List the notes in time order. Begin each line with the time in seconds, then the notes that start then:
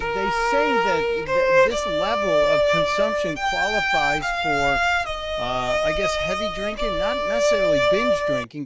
0.00 A#4
1.26 C5
1.71 D5
3.35 G5
4.21 F5
5.05 D#5
6.77 D5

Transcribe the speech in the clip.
they say that th- this level of consumption qualifies for, uh, I guess, heavy drinking, not necessarily binge drinking,